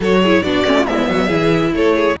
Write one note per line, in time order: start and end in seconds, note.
0.00 0.41 F#3
0.00 0.25 F#4
0.00 0.20 A4
0.00 0.42 C#5
0.22 0.44 E4
0.22 0.43 G#4
0.42 0.65 B3
0.42 0.65 D4
0.42 0.86 F#4
0.42 0.85 D5
0.65 0.86 A3
0.65 0.86 C#4
0.86 1.08 G#3
0.86 1.29 B3
0.86 1.09 E4
0.86 1.73 E5
1.08 1.30 F#3
1.08 1.26 F#4
1.26 1.72 E3
1.26 2.16 E4
1.26 1.70 G#4
1.72 2.16 A3
1.72 1.95 A4
1.72 2.17 C#5
1.95 2.17 G#4